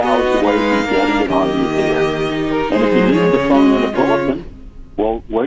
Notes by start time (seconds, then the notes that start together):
0.00 B3 F#4 D#5
0.26 D#4
0.44 G#3 B4 F5
0.84 A#3 D4 A#4
1.26 D#3 A#3 G4 D#5
2.30 D#4
2.51 A#4
2.70 G#3 G#4 C5
2.91 F#3
3.11 F3 G#3 C#5
3.30 C#3 C#4
3.51 G#3 F#4 D#5
3.73 C4
3.92 C#3 C#4 F4 C#5